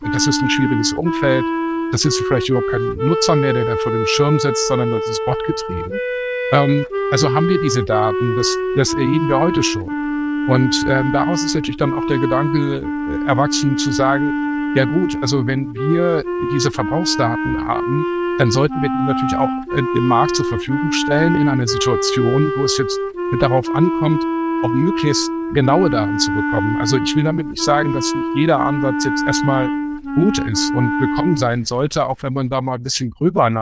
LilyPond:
\new Staff \with { instrumentName = "clarinet" } { \time 4/4 \tempo 4 = 61 d'4 e'4 fis'8 g'8 a'4~ | a'2 b'4 g'4 | fis'4 e'4 d'2 | e'4 d'2. |
g'8 f'8 dis'4 f'4 c'4 | f'4 d'4 g'4. f'8 | e'2 d'2 | e'4 d'4. cis'8 d'4 | }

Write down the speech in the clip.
Das ist ein schwieriges Umfeld. Das ist vielleicht überhaupt kein Nutzer mehr, der da vor dem Schirm sitzt, sondern das ist botgetrieben. Ähm, also haben wir diese Daten, das, das erheben wir heute schon. Und ähm, daraus ist natürlich dann auch der Gedanke äh, erwachsen zu sagen, ja gut, also wenn wir diese Verbrauchsdaten haben, dann sollten wir die natürlich auch äh, dem Markt zur Verfügung stellen in einer Situation, wo es jetzt darauf ankommt, auch möglichst genaue Daten zu bekommen. Also ich will damit nicht sagen, dass nicht jeder Ansatz jetzt erstmal gut ist und willkommen sein sollte, auch wenn man da mal ein bisschen gröber eine